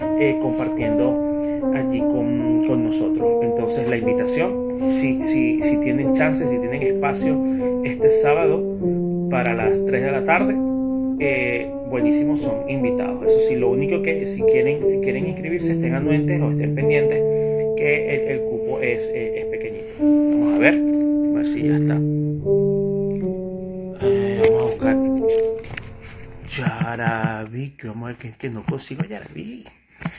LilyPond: \new Staff \with { instrumentName = "tuba" } { \time 4/4 \tempo 4 = 75 dis'4 d'4 c'8 d'8 dis'4 | ais4 b4 c'8 dis'8 d'8 c'8 | b8 g8 c'8 b8 a8 g8 f4 | g4 c'4 cis'4 d'8 cis'8 |
b8 a8 g4 a8 g8 fis8 e8 | d4 a2.~ | a4 d'2 d4 | g4 fis4 g8 a8 c'8 a8 | }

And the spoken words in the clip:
compartiendo allí con, nosotros. Entonces la invitación, si, si, si tienen chance, si tienen espacio este sábado para las 3 de la tarde, eh, buenísimos son invitados. Eso sí, lo único que si quieren, si quieren inscribirse, estén anuentes o estén pendientes que el, cupo es, eh, es, pequeñito. Vamos a ver, ver si ya está. Eh, vamos a buscar Yaraví, que vamos a ver que, que no consigo Yaraví.